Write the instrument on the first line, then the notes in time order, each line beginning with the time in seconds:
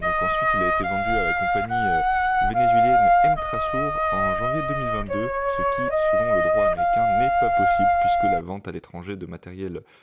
flute
0.01 D#5
0.82 F5
1.67 F#5
2.53 F5
3.35 D#5
5.08 C#5
5.90 D#5
6.76 F5